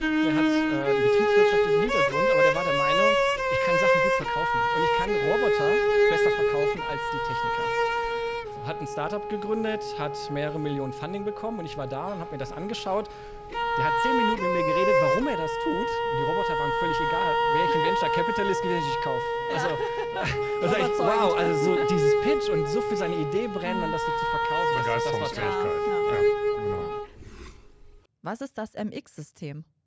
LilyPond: \new Staff \with { instrumentName = "violin" } { \time 4/4 \tempo 4 = 71 dis'4 gis'4~ gis'16 cis''16 c''8 cis''4 | c''4 ais'4 gis'2 | ais'2 gis'2~ | gis'1 |
ais'4 c''4 ais'2~ | ais'1 | gis'1 | ais'2 gis'2 | }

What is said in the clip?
der hat äh, einen betriebswirtschaftlichen Hintergrund, aber der war der Meinung, ich kann Sachen gut verkaufen. Und ich kann Roboter besser verkaufen als die Techniker. So, hat ein Startup gegründet, hat mehrere Millionen Funding bekommen und ich war da und habe mir das angeschaut. Der hat zehn Minuten mit mir geredet, warum er das tut. Und die Roboter waren völlig egal. Wäre ich ein Venture Capitalist gewesen, ich kaufe. Also, ja. ich, wow, also so dieses Pitch und so für seine Idee brennen mhm. und das so zu verkaufen. Begeisterungsfähigkeit. Ja, ja. ja, genau. Was ist das MX-System?